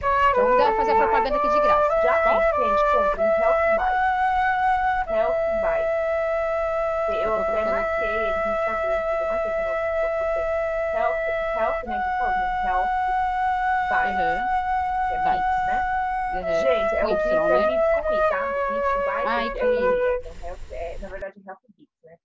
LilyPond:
\new Staff \with { instrumentName = "flute" } { \time 4/4 \tempo 4 = 95 cis''8 b'8 a'4 d''4 e''4 | d''4 e''4 fis''2 | e''1~ | e''1~ |
e''2~ e''8. fis''4~ fis''16~ | fis''1~ | fis''2 e''4 dis''4 | e''8 dis''8 cis''2 b'4 | }